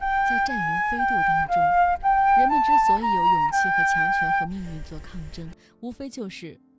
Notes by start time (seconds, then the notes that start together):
0.00 G5
0.47 G#5
0.97 G5
1.47 F5
2.02 G5
2.48 A5
3.01 A#5
3.50 G5